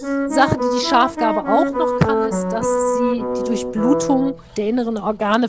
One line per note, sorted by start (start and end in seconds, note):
0.00 0.29 C#4
0.29 0.56 D#4
0.56 0.82 B3
0.82 1.11 E4
1.16 1.43 D#4
1.43 1.72 C#4
1.72 2.00 B3
2.00 2.29 A3
2.30 2.58 F#3
2.58 3.16 B3
3.16 3.73 B2
3.75 4.32 E3